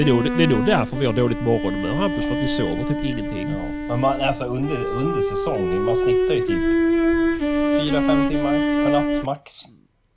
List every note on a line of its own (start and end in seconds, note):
0.00 0.91 B3
0.93 4.62 D4
4.62 5.55 G4
5.55 6.47 F#4
6.47 7.39 E4
7.40 7.86 D4
7.87 8.31 C#4
8.31 9.23 D4